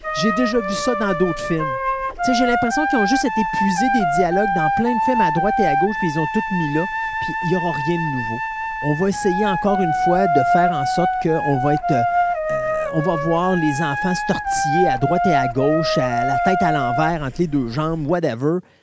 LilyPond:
\new Staff \with { instrumentName = "flute" } { \time 4/4 \tempo 4 = 112 dis''4 d''2 c''4 | f''4 g''4 a''4 g''8 f''8 | g''4 a''4 g''4 a''4~ | a''1~ |
a''4 gis''4 fis''4 f''4 | fis''4 gis''8 fis''8 f''4 dis''4 | cis''4 gis''2 g''4 | f''4 dis''4 f''2 | }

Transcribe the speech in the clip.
J'ai déjà vu ça dans d'autres films. j'ai l'impression qu'ils ont juste été épuisés des dialogues dans plein de films à droite et à gauche, puis ils ont tout mis là, puis il n'y aura rien de nouveau. On va essayer encore une fois de faire en sorte qu'on va être euh, on va voir les enfants se tortiller à droite et à gauche, à la tête à l'envers, entre les deux jambes, whatever.